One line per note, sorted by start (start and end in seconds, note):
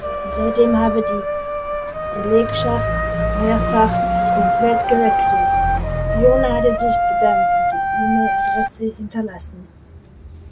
0.00 1.92 D5
1.92 3.85 D#5
3.86 4.82 F5
4.82 5.79 G5
5.82 6.77 D#5
6.77 7.71 F5
7.71 8.68 G5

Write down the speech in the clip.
Und seitdem habe die Belegschaft mehrfach komplett gewechselt. Fiona hatte sich bedankt und die E-Mail-Adresse hinterlassen.